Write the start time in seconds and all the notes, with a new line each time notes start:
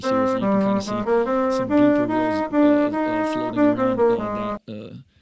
0.02 C4
0.40 G3
0.86 G#3
1.05 A#3
1.25 C4
1.69 D4
2.07 D#4
2.51 D4
2.91 D#4
3.55 D4
3.76 C4
3.96 A#3
4.17 G#3